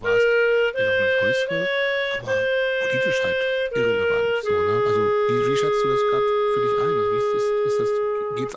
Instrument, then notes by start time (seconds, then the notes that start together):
clarinet
0.03 A#4
0.74 C5
1.48 C#5
2.26 C5
3.71 A#4
4.43 G#4